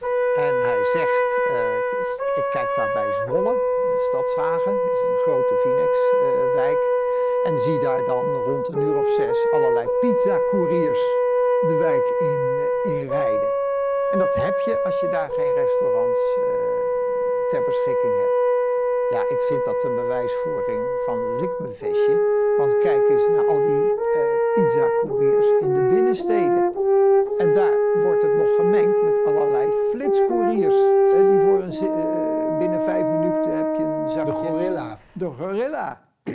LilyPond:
\new Staff \with { instrumentName = "horn" } { \time 4/4 \tempo 4 = 55 b'2 cis''4 b'4~ | b'1 | gis'8 ais'8 b'2. | cis''2 b'2~ |
b'1 | gis'2 ais'4 gis'8 fis'8 | f'8 g'8 gis'2~ gis'8 g'16 f'16 | g'4 dis'2. | }